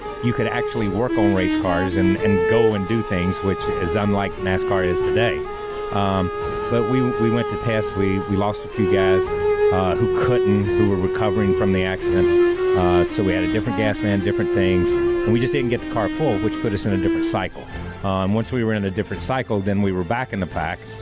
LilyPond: \new Staff \with { instrumentName = "viola" } { \time 4/4 \tempo 4 = 110 gis'2 e'8 dis'8 cis'8 e'8 | a'4 gis'2. | fis'2 gis'2~ | gis'1 |
fis'4 gis'4 fis'4. f'8 | fis'2 f'4 fis'8 f'8 | dis'4 cis'8 dis'8 f'2~ | f'4 dis'2 e'4 | }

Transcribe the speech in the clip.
you could actually work on race cars and, and go and do things, which is unlike NASCAR is today. Um, but we, we went to test. We, we lost a few guys uh, who couldn't, who were recovering from the accident. Uh, so we had a different gas man, different things, and we just didn't get the car full, which put us in a different cycle. Um, once we were in a different cycle, then we were back in the pack,